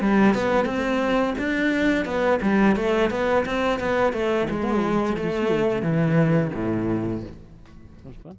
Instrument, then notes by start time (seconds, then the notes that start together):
cello
0.00 G3
0.34 B3
0.65 C4
1.38 D4
2.05 B3
2.42 G3
2.76 A3
3.10 B3
3.45 C4
3.79 B3
4.13 A3
4.50 G#3
5.17 A3
5.82 E3
6.54 A2